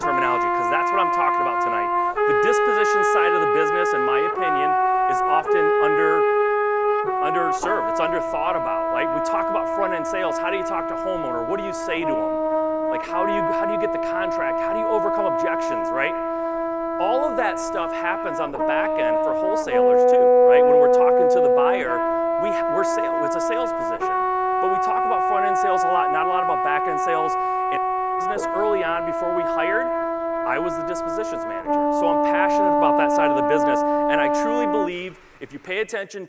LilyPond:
\new Staff \with { instrumentName = "trombone" } { \time 4/4 \tempo 4 = 55 f'2 gis'2 | fis'4 gis'4. fis'8 e'4~ | e'2. dis'4 | e'1~ |
e'4 dis'4 b2 | e'2 fis'2~ | fis'2 e'2~ | e'4 d'2. | }